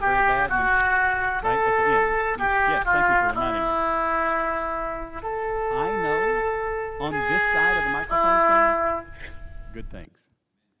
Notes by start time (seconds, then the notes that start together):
0.00 G4
0.48 F#4
1.42 A4
2.38 G4
2.85 F4
3.35 E4
5.22 A4
7.10 G#4
8.09 E4